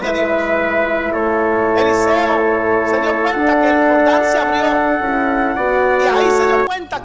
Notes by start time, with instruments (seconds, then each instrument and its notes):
0.00 bassoon G#3, horn E4, trumpet B4, flute E5
1.12 bassoon A3, trumpet A4, flute C#5
3.31 horn D4, bassoon D4, flute F#5
4.99 bassoon C#4, horn E4
5.55 bassoon B3, horn F#4, trumpet D5
6.09 bassoon A3, trumpet C#5